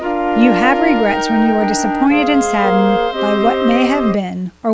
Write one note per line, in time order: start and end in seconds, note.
0.00 1.05 D4
0.00 1.03 F4
0.00 2.07 A#4
0.00 1.06 F5
1.03 1.55 D#4
1.03 2.08 D#4
1.03 2.09 G5
1.58 2.09 D4
2.08 2.61 G#3
2.08 3.13 G#4
2.08 4.15 C5
2.08 3.12 F5
2.61 3.11 A#3
3.11 4.14 C4
3.11 4.16 G4
3.11 4.16 D#5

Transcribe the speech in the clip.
You have regrets when you are disappointed and saddened by what may have been, or